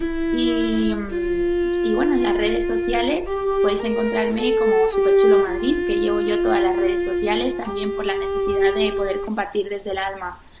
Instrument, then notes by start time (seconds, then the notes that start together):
viola
0.00 E4
1.10 F4
3.26 G4
3.79 A#4
4.38 A4
4.91 G4
5.46 F4
7.65 G4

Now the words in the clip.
Y, y bueno, en las redes sociales podéis encontrarme como Superchulo Madrid, que llevo yo todas las redes sociales, también por la necesidad de poder compartir desde el alma